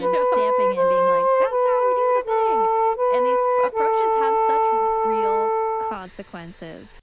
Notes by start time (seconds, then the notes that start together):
0.00 B4
0.74 C5
1.49 B4
2.24 A4
2.96 B4
3.72 A4